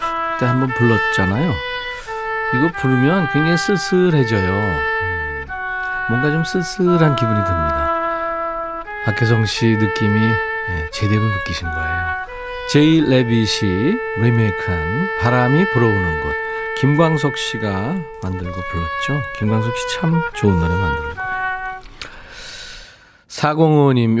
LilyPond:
\new Staff \with { instrumentName = "oboe" } { \time 4/4 \tempo 4 = 88 e'4 a'4 b'4 a'4 | g'2 a'2 | fis'2 e'2~ | e'4 gis'4 a'2 |
cis''4 fis'4 b'4 a'4~ | a'1~ | a'2. cis''4~ | cis''8 b'4 ais'16 gis'16 ais'4 fis'4 | }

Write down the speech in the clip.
그때 한번 불렀잖아요. 이거 부르면 굉장히 쓸쓸해져요. 음, 뭔가 좀 쓸쓸한 기분이 듭니다. 박혜성 씨 느낌이 예, 제대로 느끼신 거예요. 제이 레빗이 리메이크한 바람이 불어오는 곳. 김광석 씨가 만들고 불렀죠. 김광석 씨참 좋은 노래 만드는 거예요. 405님,